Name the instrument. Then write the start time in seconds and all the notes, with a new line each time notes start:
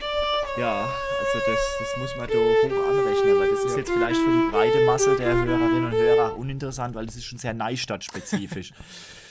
violin
0.00 D5
0.45 C#5
2.28 A4
2.70 G4
3.87 F4
4.08 E4
4.52 A4
4.98 G4
5.24 F4
5.46 E4
5.90 A4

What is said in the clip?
ja, also das, das muss man da hoch anrechnen, aber das ist Ja. jetzt vielleicht für die breite Masse der Hörerinnen und Hörer auch uninteressant, weil das ist schon sehr Neustadt-spezifisch.